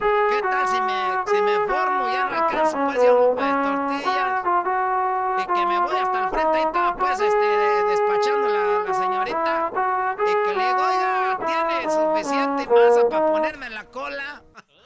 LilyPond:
\new Staff \with { instrumentName = "trombone" } { \time 4/4 \tempo 4 = 142 gis'4 fis'2 gis'4 | fis'4. e'8 dis'8 cis'8 b4 | cis'4. fis'4 f'8 fis'4~ | fis'4 f'4 fis'4 dis'4 |
f'8 fis'8 gis'2.~ | gis'4 fis'4 e'4 fis'4 | gis'4 fis'2 e'4 | dis'4 cis'4 ais4 dis'4 | }